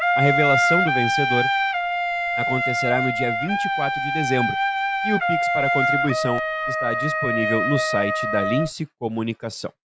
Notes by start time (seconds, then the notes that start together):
0.00 F5
0.87 G5
1.73 F5
3.48 G5
5.20 F5
6.08 D#5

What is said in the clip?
A revelação do vencedor acontecerá no dia 24 de dezembro e o Pix para contribuição está disponível no site da Lince Comunicação.